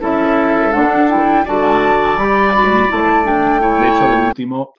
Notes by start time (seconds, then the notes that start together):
0.00 C#4 E4 A4 E5
0.72 D4 F#5
1.08 E4 G5
1.45 D3 F#4 D5 A5
2.17 G3 G4 B5
2.54 F#4
2.88 A3 E4 A5
3.23 D4 G5
3.60 E4 C#5